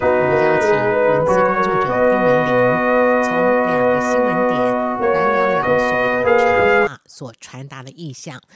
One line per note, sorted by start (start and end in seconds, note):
0.00 0.30 B3
0.00 1.26 D#4
0.00 0.64 F#4
0.00 1.23 B4
0.30 0.60 A#3
0.60 1.22 G#3
0.60 0.92 G#4
0.92 1.55 B4
1.27 1.86 F#3
1.27 6.24 F#4
1.27 1.88 C#5
1.56 1.87 A#4
1.86 4.98 B3
1.86 5.01 B4
1.86 5.01 D#5
4.99 5.62 A#3
4.99 5.62 C#5
4.99 5.63 C#5
5.62 6.24 B3
5.62 6.87 B4
5.62 6.24 D#5
6.24 6.55 A#3
6.24 6.87 G#4
6.24 6.87 F5
6.57 6.87 G#3